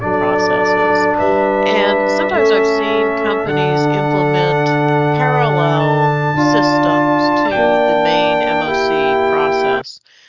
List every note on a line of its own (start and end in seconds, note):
0.00 1.19 F#3
0.00 2.32 D4
0.00 1.17 A4
0.00 1.15 D5
1.17 2.33 G3
1.17 2.32 B4
1.17 3.48 E5
2.32 3.45 A3
2.32 3.48 C#4
2.32 6.36 A4
3.45 6.34 D3
3.45 6.36 D4
3.45 5.78 F#5
5.79 7.51 A5
6.34 7.49 D4
6.34 7.51 F4
6.34 8.66 D5
7.51 9.81 A#3
7.51 8.66 D4
7.51 9.81 G5
8.66 9.81 E4
8.66 9.81 G4